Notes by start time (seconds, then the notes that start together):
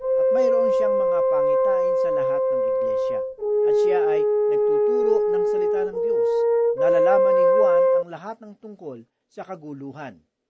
0.00 C5
3.38 G#4
5.93 A#4
6.77 C5